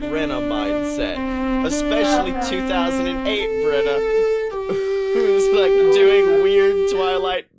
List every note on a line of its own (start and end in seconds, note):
0.00 1.13 D4
1.13 1.69 C4
1.69 2.23 D4
2.23 3.37 C4
3.39 4.50 A4
4.50 7.33 G4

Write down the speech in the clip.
Brenna mindset, especially Oh, 2008 Brenna, who's like Oh, doing no. weird Twilight